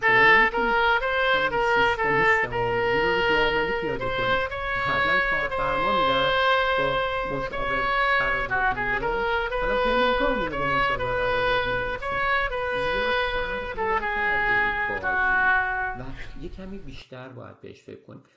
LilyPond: \new Staff \with { instrumentName = "oboe" } { \time 4/4 \tempo 4 = 120 a'4 ais'4 c''4 ais'4 | a'4 ais'2. | c''4 cis''2 c''4~ | c''2. cis''4~ |
cis''4 fis'8 gis'8 ais'4 b'4~ | b'4 cis''4 b'2 | cis''4 b'2~ b'8 a'8 | gis'2 fis'2 | }